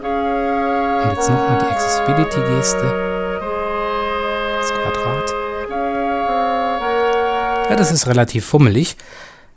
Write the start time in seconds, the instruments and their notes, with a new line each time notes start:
0.00 bassoon C#4, clarinet G#4, oboe C#5, flute F5
1.15 bassoon A#3, clarinet C#4, flute F#5
1.69 bassoon G#3, clarinet G#4, flute F5
2.25 bassoon F#3, clarinet A#4, flute D#5
3.40 bassoon G#3, clarinet G#4, oboe C5
5.67 bassoon C#4, oboe C#5, flute F5
6.26 bassoon C4
6.79 bassoon A#3, clarinet A#4, flute F#5